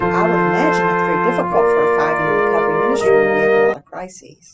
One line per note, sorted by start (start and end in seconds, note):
0.00 1.50 F3
0.00 2.98 F4
0.00 1.48 A4
0.00 1.47 C5
1.51 2.25 A#3
1.51 3.74 A#4
1.51 3.00 D5
2.25 3.00 G#3
2.99 3.74 G3
2.99 3.74 A#3
2.99 3.74 D#5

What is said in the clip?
I would imagine that's very difficult for a five in a recovery ministry where we have a lot of crises.